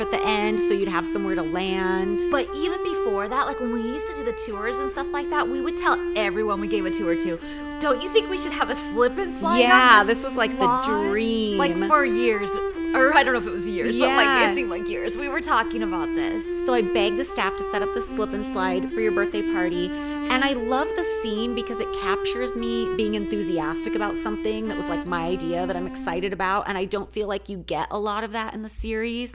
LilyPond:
\new Staff \with { instrumentName = "viola" } { \time 4/4 \tempo 4 = 73 g'8 f'8 e'4 f'4 g'4 | a'4. g'8 f'2 | e'4 d'2 c'4~ | c'2 e'8 f'8 g'8 e'8 |
f'2. e'4 | f'4 g'4 c'4 f'8 e'8 | d'4 a'4 g'4. fis'8 | e'2 d'8 c'4. | }